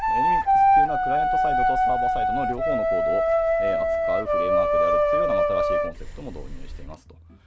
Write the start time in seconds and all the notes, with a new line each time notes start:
0.00 A5
0.45 G5
0.86 F#5
2.56 E5
4.24 D5